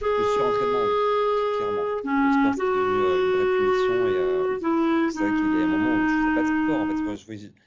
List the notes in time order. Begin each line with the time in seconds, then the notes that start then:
0.01 G#4
2.03 C#4
2.56 F#4
4.60 E4
5.13 D#4